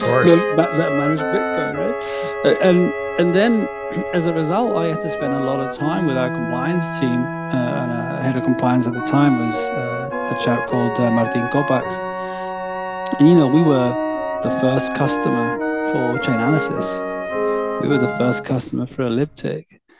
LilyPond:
<<
  \new Staff \with { instrumentName = "trumpet" } { \time 4/4 \tempo 4 = 104 dis''4 e''4 fis''4 e''4~ | e''1 | dis''2 gis''2~ | gis''2.~ gis''8 fis''8~ |
fis''4. gis''4 ais''4 gis''8~ | gis''8 ais''2.~ ais''8~ | ais''4 gis''2 fis''4 | f''4 dis''2 f''4 | }
  \new Staff \with { instrumentName = "horn" } { \time 4/4 c''4 cis''4 dis''4 cis''4~ | cis''1 | b'1~ | b'1~ |
b'8 cis''2.~ cis''8~ | cis''1 | dis''2 ais'2~ | ais'2 gis'2 | }
  \new Staff \with { instrumentName = "trombone" } { \time 4/4 gis'2 a'4 gis'4~ | gis'1~ | gis'4 fis'4 e'2~ | e'2.~ e'8 fis'8~ |
fis'4. f'4 fis'4. | f'8 fis'2.~ fis'8~ | fis'2 f'4 dis'4 | cis'2 c'4 gis4 | }
  \new Staff \with { instrumentName = "tuba" } { \time 4/4 gis4 cis'4 c'4 cis'4~ | cis'1 | gis4 b4 e2~ | e2~ e8 e'4 dis'8~ |
dis'8 ais4 b8 ais8 gis8 fis8 cis'8~ | cis'8 fis2~ fis8 fis'8 f'8 | dis'8 cis'8 c'4 d'4 dis'4 | ais8 gis8 fis4 gis4 cis4 | }
>>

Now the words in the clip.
course. that, managed Bitcoin, right? And and then as a result, I had to spend a lot of time with our compliance team. Uh, and our head of compliance at the time was uh, a chap called uh, Martin Kopax. And, you know, we were the first customer for Chainalysis. We were the first customer for Elliptic.